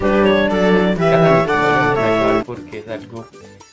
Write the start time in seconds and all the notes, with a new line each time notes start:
0.00 G3 D4 G4 B4
0.24 C#5
0.48 F#3 A4 D5
0.96 E3 G4 B4 E5
1.24 C#5
1.45 D3 A4 D5 F#5
1.95 A2 C#5 E5
2.19 G4